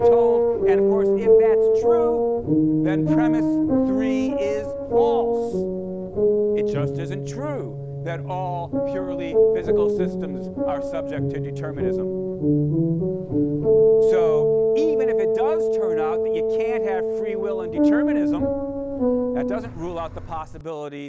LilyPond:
\new Staff \with { instrumentName = "tuba" } { \time 4/4 \tempo 4 = 98 ais4 g4 a4 ais4 | dis4 dis'4 c'4 cis'4 | ais4 fis4 gis4 cis4~ | cis2~ cis16 cis'4 a8 gis16~ |
gis16 fis4 cis'4 cis4 fis8.~ | fis16 d8 e8 fis8 d8 a4.~ a16~ | a1~ | a4 d'4 cis'4 b4 | }